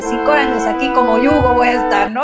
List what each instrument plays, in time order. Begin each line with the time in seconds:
0.00 bassoon A3, clarinet E4, oboe C5, flute F#5
0.71 bassoon B3, oboe B4
1.23 flute G5
1.39 clarinet D#4, flute F#5
1.74 oboe A4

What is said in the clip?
cinco años aquí, como yugo voy a estar, ¿no?